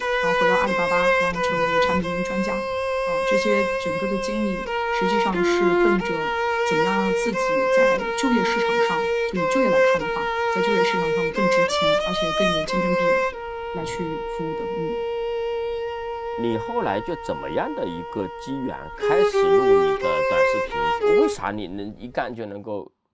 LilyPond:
\new Staff \with { instrumentName = "violin" } { \time 4/4 \tempo 4 = 90 b'4 c''4 b'4 c''4~ | c''2. ais'4 | f'4 ais'2 c''4 | ais'2 c''4 ais'4~ |
ais'4 c''8 d''8 dis''4 c''4 | ais'1~ | ais'1~ | ais'8 gis'8 g'4 c''4 ais'8 gis'8 | }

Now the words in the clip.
然后回到阿里巴巴，然后成为产品运营专家。啊，这些整个的经历实际上是奔着怎么样让自己在就业市场上，就以就业来看的话，在就业市场上更值钱，而且更有竞争壁垒来去服务的。嗯，你后来就怎么样的一个机缘开始录你的短视频？为啥你能一干就能够